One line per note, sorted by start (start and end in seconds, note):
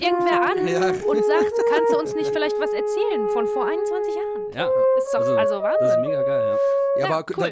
0.01 0.48 F4
0.48 0.99 F#4
1.01 1.51 G#4
1.51 2.02 A#4
2.02 4.54 G#4
4.56 5.05 C5
5.05 5.55 C#5
5.59 6.05 D#5
6.05 7.06 C#5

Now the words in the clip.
irgendwer an Ja. und sagt, kannst du uns nicht vielleicht was erzählen von vor 21 Jahren? Ja. Ist doch- also Wahnsinn. Das ist mega geil, ja. Ja, Ja, aber cool.